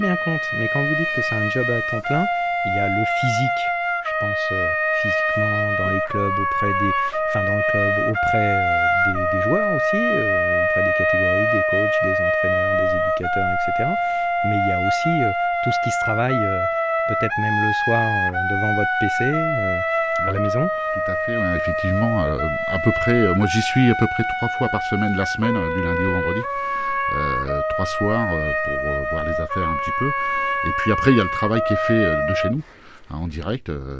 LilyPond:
\new Staff \with { instrumentName = "trumpet" } { \time 4/4 \tempo 4 = 59 dis''2 f''2 | dis''2 cis''4 dis''4 | f''4 dis''2.~ | dis''4 f''2. |
e''4 gis''4 fis''4 e''4 | dis''2 e''4 fis''4~ | fis''4 b'4 cis''4 dis''4~ | dis''4 cis''2 dis''4 | }